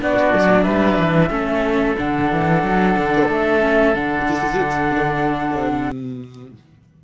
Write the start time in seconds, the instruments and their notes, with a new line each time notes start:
0.00 cello B3, viola D4, oboe F#4, flute D5
0.34 cello F#3
0.63 cello G3, oboe B4, flute E5
0.98 cello E3
1.29 cello A3, viola C#4, oboe A4
1.97 cello D3, viola D4, flute F#5
2.31 cello E3
2.62 cello F#3
2.97 cello D3
3.29 cello A3, flute E5
3.60 viola C#4
3.94 cello D3, viola D4, flute F#5